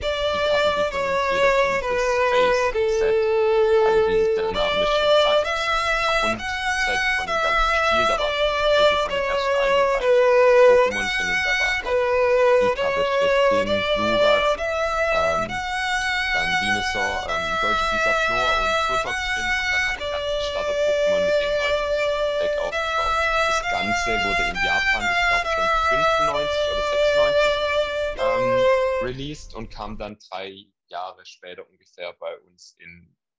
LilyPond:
\new Staff \with { instrumentName = "violin" } { \time 4/4 \tempo 4 = 66 d''4 cis''4 b'4 a'4~ | a'4 d''4 e''4 fis''4 | e''4 d''4 cis''4 b'4 | fis''4 b'4 cis''4 d''4 |
e''4 fis''2 e''4~ | e''4 fis''4 d''2~ | d''4 e''4 f''4 g''8 f''8 | e''4 d''2 c''4 | }